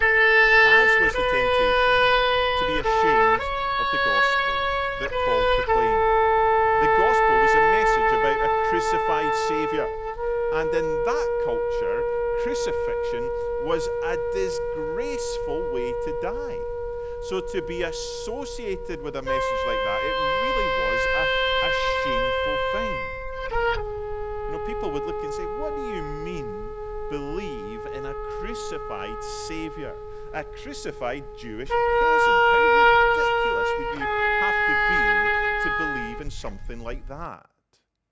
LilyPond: \new Staff \with { instrumentName = "oboe" } { \time 4/4 \tempo 4 = 53 a'4 b'4. a'8 cis''4~ | cis''8 b'8 a'2.~ | a'4 ais'2.~ | ais'1~ |
ais'4 c''2.~ | c''8. ais'16 gis'2.~ | gis'1 | ais'2 gis'2 | }